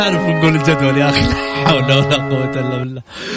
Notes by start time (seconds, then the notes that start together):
0.00 C4 D#4 G#4 D#5
0.52 C#4 E5
1.55 C#3